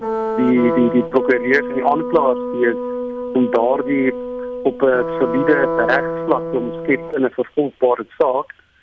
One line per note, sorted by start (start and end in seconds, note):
0.00 0.54 A3
0.54 1.08 E3
1.08 4.93 B3
4.93 7.13 E3